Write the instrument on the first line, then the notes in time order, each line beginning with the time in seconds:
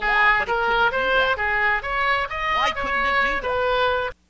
oboe
0.00 G#4
0.47 A#4
0.91 C5
1.37 G#4
1.82 C#5
2.29 D#5
2.75 C#5
3.42 B4